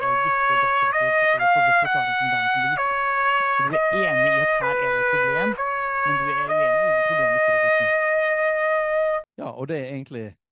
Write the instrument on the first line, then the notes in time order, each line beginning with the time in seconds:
trumpet
0.00 C#5
0.92 D#5
1.39 F5
1.85 F#5
2.77 C#5
3.71 D#5
4.61 B4
5.57 C#5
6.47 D#5